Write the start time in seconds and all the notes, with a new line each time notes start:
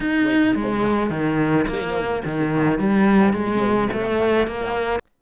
0.00 D#4
0.55 G#3
1.10 D#3
1.67 A#3
2.24 D#3
2.79 G3
3.33 G#3
3.92 A3
4.47 A#3